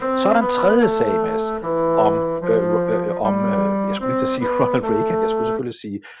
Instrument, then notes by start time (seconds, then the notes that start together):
bassoon
0.00 C4
0.39 B3
0.80 A3
1.61 E3
2.40 F3
3.23 G3
3.99 C4
4.40 B3
4.81 A3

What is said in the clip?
Så er der en tredje sag, Mads, om, øh, øh, øh, om øh, jeg skulle lige til at sige Ronald Reagan, jeg skulle selvfølgelig sige